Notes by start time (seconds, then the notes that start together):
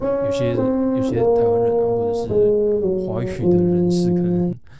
0.01 C#4
0.57 C4
1.15 A#3
2.29 G#3
2.80 F#3
3.43 F3